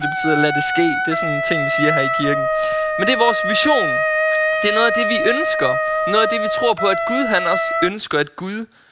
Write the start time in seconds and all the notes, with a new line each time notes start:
0.00 F#5
1.11 E5
2.22 D#5
6.77 E5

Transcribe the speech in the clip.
Det betyder, lad det ske. Det er sådan en ting, vi siger her i kirken. Men det er vores vision. Det er noget af det, vi ønsker. Noget af det, vi tror på, at Gud han også ønsker, at Gud